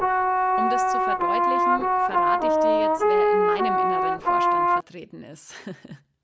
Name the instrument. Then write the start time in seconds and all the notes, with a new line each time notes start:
trombone
0.00 F#4
1.19 F4
1.80 F#4
2.12 F4
2.40 D#4
3.00 G#4
3.58 F#4
4.25 F4